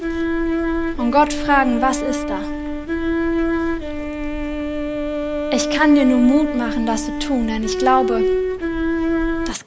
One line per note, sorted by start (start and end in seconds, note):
0.00 0.95 E4
0.97 2.87 D4
2.87 3.80 E4
3.80 7.61 D4
7.61 8.57 F#4
8.60 9.52 E4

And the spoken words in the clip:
und Gott fragen, was ist da? Ich kann dir nur Mut machen, das zu tun, denn ich glaube, dass